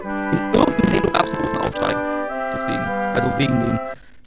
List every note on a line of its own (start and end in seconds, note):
0.00 0.58 G3
0.00 0.59 D4
0.00 0.57 G4
0.00 1.12 B4
0.57 1.14 E3
0.57 1.72 E4
0.57 1.13 G#4
1.14 1.70 A3
1.14 1.72 A4
1.14 1.70 C5
1.72 2.28 B3
1.72 2.27 D4
1.72 3.94 G4
1.72 2.28 D5
2.27 2.82 C4
2.27 2.84 C4
2.27 2.84 E5
2.82 3.39 G3
2.82 3.40 B3
2.82 3.39 F5
3.39 3.94 C4
3.39 3.94 E5